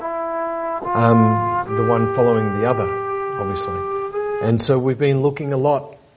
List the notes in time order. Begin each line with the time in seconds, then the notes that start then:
0.00 E4
0.83 F4
1.66 G4
4.12 G#4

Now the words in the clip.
Um, the one following the other, obviously. And so we've been looking a lot